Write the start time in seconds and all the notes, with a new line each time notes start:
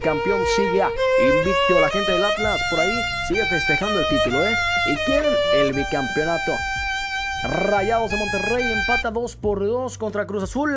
0.01 A#4
0.96 C5
1.44 C#5
1.90 D#5
2.36 F5
3.33 G5
3.81 D#5
4.30 F5
4.96 D#5
5.23 D5
5.72 G5
8.09 G#5
8.58 G5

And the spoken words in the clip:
campeón siga invicto. La gente del Atlas por ahí sigue festejando el título, ¿eh? Y quieren el bicampeonato. Rayados de Monterrey empata 2 por 2 contra Cruz Azul.